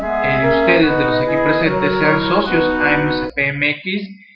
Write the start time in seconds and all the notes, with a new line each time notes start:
0.00 G#3 B3 G#4 E5
0.41 A#3 C#4
0.80 B3 D#4 F#4
0.87 D#5
1.24 E4 G#4
1.64 F#3 F#4 A#4 C#5
2.05 E4
2.44 B2 D#4 F#4 B4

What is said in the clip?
de ustedes, de los aquí presentes, sean socios AMCP MX